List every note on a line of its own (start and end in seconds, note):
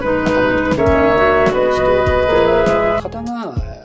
0.00 0.76 G#3
0.00 0.76 D#4
0.00 0.75 B4
0.00 0.77 B4
0.76 1.51 A#3
0.76 1.13 C#4
0.76 1.52 C#5
0.76 1.52 E5
1.16 2.27 F#4
1.52 2.26 B3
1.52 3.00 B4
1.52 2.45 D#5
2.26 2.64 A#3
2.26 3.00 G#4
2.45 3.00 E5
2.67 3.00 G#3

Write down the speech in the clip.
頭に入れた人、プレイヤーの方が